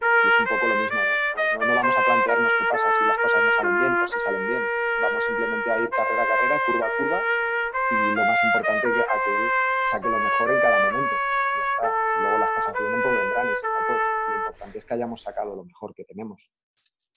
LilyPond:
\new Staff \with { instrumentName = "trumpet" } { \time 4/4 \tempo 4 = 132 ais'4 c''4 d''4 dis''8 d''8 | c''4 ais'4 a'4 ais'4 | f'4 ais'2.~ | ais'4 c''2 ais'4~ |
ais'4 c''4 f''4 dis''8 ais'8 | c''2 cis''4 d''4 | cis''2 a'2 | b'2 a'2 | }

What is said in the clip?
Y es un poco lo mismo, ¿no? ¿no? No, vamos a plantearnos qué pasa si las cosas no salen bien o si salen bien. Vamos simplemente a ir carrera a carrera, curva a curva y lo más importante es a que él saque lo mejor en cada momento. Y ya está. Si luego las cosas vienen, pues vendrán y si no, pues lo importante es que hayamos sacado lo mejor que tenemos.